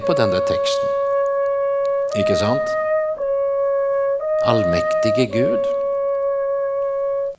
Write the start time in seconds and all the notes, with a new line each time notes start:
0.00 C#5
2.11 D#5
3.17 C#5
4.20 D#5
5.29 C#5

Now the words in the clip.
på den där texten. Icke sant? Allmäktige Gud.